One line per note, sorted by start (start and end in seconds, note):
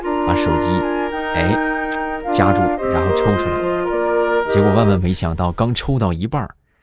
0.00 1.12 D4
0.00 1.10 F4
0.00 2.77 A#4
0.00 0.82 A#5
0.82 1.09 G#5
1.11 2.22 D#4
1.11 2.21 G5
2.23 2.80 D4
2.23 2.77 F4
2.23 2.77 F5
2.77 3.06 C4
2.77 3.32 G4
2.77 3.84 C5
2.77 3.87 D#5
3.06 3.33 A#3
3.32 3.60 G#3
3.32 4.42 F4
3.60 3.87 F3
3.84 4.94 A#4
3.84 4.44 D5
3.90 4.44 A#3
4.44 4.99 D#3
4.44 5.00 G4
4.44 4.99 D#5